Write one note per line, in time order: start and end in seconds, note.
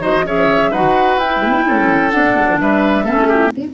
0.00 0.23 D#4
0.00 0.25 F#4
0.00 0.24 C5
0.00 0.26 D#5
0.24 0.71 C#4
0.24 0.73 G#4
0.24 0.70 C#5
0.24 0.72 E5
0.70 1.17 D#4
0.70 1.21 F#4
0.70 1.64 B4
0.70 1.19 F#5
1.17 1.63 E4
1.17 2.11 G5
1.23 2.12 E4
1.66 2.12 C#4
1.66 2.60 A4
2.11 3.05 D4
2.11 2.59 D4
2.11 2.57 F#5
2.60 3.06 G3
2.60 3.04 B4
2.60 3.51 E5
3.04 3.51 A3
3.04 3.51 C#4
3.04 3.27 A4
3.28 3.51 G4